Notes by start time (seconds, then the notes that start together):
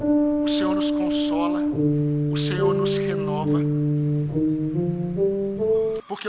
0.00 D4
1.73 D3
2.57 G3
3.42 D3
4.32 D#3
4.74 F3
5.16 G3
5.58 A3